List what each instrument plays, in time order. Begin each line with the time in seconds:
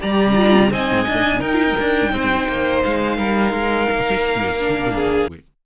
0.00 cello G3, viola G4, violin D5 A#5
0.35 viola F4
0.70 cello C4, viola D#4, violin D#5 G#5
1.08 cello D4
1.39 cello D#4, violin A#4 G5
1.79 cello D4
2.12 cello C4, violin C5
2.48 cello A#3
2.84 cello G#3, violin F5
3.17 cello G3, violin A#4
3.52 cello G#3
3.91 cello A#3
4.59 viola D4
4.95 violin G#4